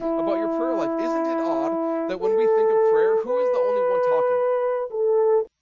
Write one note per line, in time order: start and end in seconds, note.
0.00 2.16 E4
2.20 3.26 A4
3.26 4.89 B4
4.90 5.44 A4